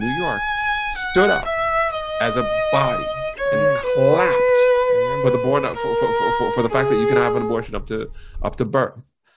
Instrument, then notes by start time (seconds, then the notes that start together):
violin
0.00 G#5
0.95 F#5
1.45 E5
1.90 D#5
3.37 C#5
3.83 B4
5.74 A#4
6.68 G#4